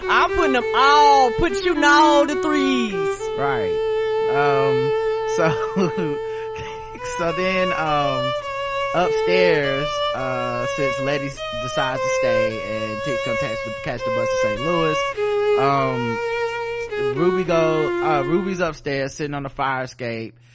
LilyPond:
\new Staff \with { instrumentName = "violin" } { \time 4/4 \tempo 4 = 103 fis'8 g'8 a'4. g'16 fis'16 e'4 | fis'4 g'8 a'2~ a'8~ | a'1 | b'8 cis''4 d''4 cis''4 a'8~ |
a'8 d''4 cis''2 dis''8~ | dis''8 c''4 cis''2~ cis''8 | c''4 cis''4 gis'4 ais'4~ | ais'4 gis'8 fis'8 f'2 | }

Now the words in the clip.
I'm putting them all, put shooting all the threes. right um so so then um upstairs uh since leti decides to stay and tic's gonna catch the, catch the bus to st louis. Um ruby go uh ruby's upstairs sitting on the fire escape